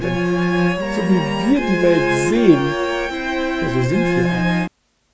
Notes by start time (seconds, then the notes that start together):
0.00 F3 F4 C#5 G#5
0.76 G3 A#3 A#5
1.55 G#3 F4 C5 G#5
2.32 A#3 C#5 G5
3.09 C4 E4 C5
3.91 F3 F4 G#5
4.31 D#4